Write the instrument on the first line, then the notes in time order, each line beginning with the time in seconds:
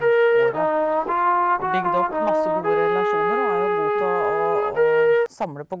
trombone
0.00 A#4
0.53 D#4
1.07 F4
1.61 F#4
1.84 F4
2.11 D#4
2.63 G#4
4.75 A#4